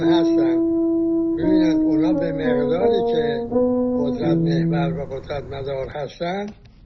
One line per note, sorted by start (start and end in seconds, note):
0.00 1.40 E4
1.42 2.12 D#4
2.12 2.43 C#4
2.43 2.78 B3
2.79 3.49 A#3
3.50 4.20 B3
4.22 4.92 E3